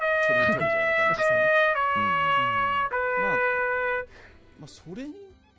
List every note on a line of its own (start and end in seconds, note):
0.00 0.58 D#5
0.59 1.17 E5
1.17 1.74 D#5
1.74 2.90 C#5
2.91 4.06 B4